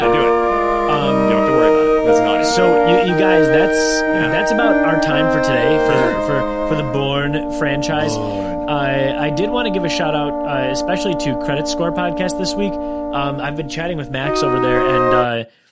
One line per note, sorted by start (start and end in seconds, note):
0.00 0.49 A#3
0.00 1.01 F4
0.00 5.09 A#4
0.00 1.00 D5
0.49 1.00 G#3
1.00 1.49 G3
1.00 2.54 D#4
1.00 2.01 D#5
1.49 2.00 D#3
2.04 3.06 A#3
2.04 3.06 F5
2.56 3.04 D4
3.04 4.06 D#3
3.04 7.11 D#4
3.04 6.10 G5
4.06 4.57 D#4
4.58 5.08 D4
5.08 5.58 C4
5.08 7.11 C5
5.60 6.11 A#3
6.10 7.11 G#3
6.10 14.22 F5
7.11 14.22 A#3
7.11 14.24 D4
7.11 14.73 A#4
14.22 15.23 D#4
14.22 15.25 F#4
14.22 15.24 D#5
14.74 15.25 C5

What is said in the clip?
got to do it. Um, You don't have to worry about it. That's not So you, you guys, that's Yeah. that's about our time for today for Yeah. for for the Bourne franchise. I I did want to give a shout out, uh, especially to Credit Score podcast this week. Um, I've been chatting with Max over there, and uh,